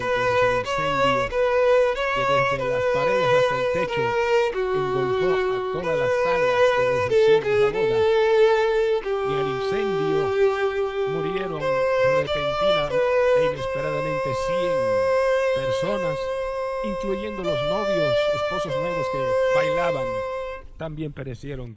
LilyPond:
\new Staff \with { instrumentName = "violin" } { \time 4/4 \tempo 4 = 93 b'4 cis''4 b'4 cis''4 | b'2 ais'4 fis'4~ | fis'4 b'2 a'8 gis'8 | a'2 g'2~ |
g'2 c''4 d''4 | b'4 c''2.~ | c''2. d''4~ | d''4 c''2. | }